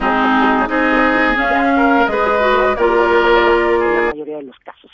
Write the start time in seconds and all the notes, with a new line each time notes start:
0.00 G#3 C4 D#4 G#4
0.67 C4 D#4 G#4 D#5
1.35 C#4 F5
1.76 A#4
2.06 G#3 G#4 B4 D#5
2.40 F#4
2.75 A#3 F4 A#4 D5
3.79 G#4